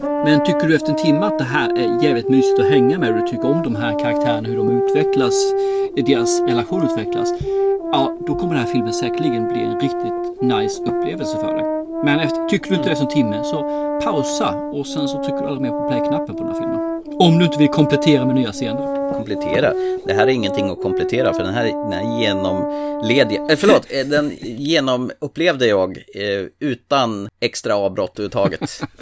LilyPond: \new Staff \with { instrumentName = "horn" } { \time 4/4 \tempo 4 = 81 d'4 dis'4 f'4 g'4 | f'8 e'8 d'4 g'2 | f'4 e'8 f'8 g'8 e'8 f'4~ | f'2 g'8 f'8 dis'4 |
e'4 d'2. | cis'4 d'4 e'4 d'4~ | d'4 cis'4 d'8 fis'8 g'8 cis'8 | fis'8 e'8 d'2. | }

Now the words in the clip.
Men tycker du efter en timme att det här är jävligt mysigt att hänga med och du tycker om de här karaktärerna, hur de utvecklas, deras relation utvecklas ja, då kommer den här filmen säkerligen bli en riktigt nice upplevelse för dig. Men efter, tycker du inte mm. det efter en timme så pausa och sen så trycker du aldrig mer på play-knappen på den här filmen. Om du inte vill komplettera med nya scener. Komplettera? Det här är ingenting att komplettera för den här, den här genomled jag, äh, förlåt, eh, den genomupplevde jag eh, utan extra avbrott överhuvudtaget.